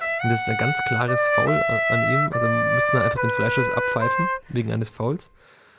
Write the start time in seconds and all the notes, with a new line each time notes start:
0.00 E5
0.19 F#5
1.07 D5
1.47 E5
2.32 D5
3.15 B4
3.99 C5